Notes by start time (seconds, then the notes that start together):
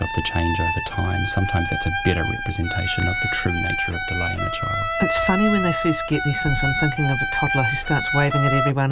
0.00 A5
0.90 G5
2.62 F#5
3.47 G5
3.92 F#5
4.37 E5
6.11 F#5
6.96 G5
7.85 F#5
8.30 E5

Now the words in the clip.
of the change over time. Sometimes that's a better representation of the true nature of delay in a child. It's funny when they first get these things. I'm thinking of a toddler who starts waving at everyone